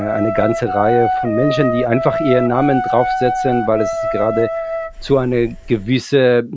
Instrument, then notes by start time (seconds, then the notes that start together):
flute
0.00 E5
0.63 F#5
1.24 D#5
1.88 E5
2.47 F#5
3.70 E5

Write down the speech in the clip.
eine ganze Reihe von Menschen, die einfach ihren Namen draufsetzen, weil es gerade zu einer gewissen